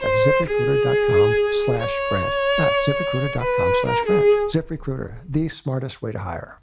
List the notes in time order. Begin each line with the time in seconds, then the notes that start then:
0.00 C5
0.47 G#4
1.79 C#5
3.40 B4
3.85 A#4
4.05 G#4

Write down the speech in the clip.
That's ziprecruiter.com slash grant. Ah, ziprecruiter.com slash grant. ZipRecruiter, the smartest way to hire.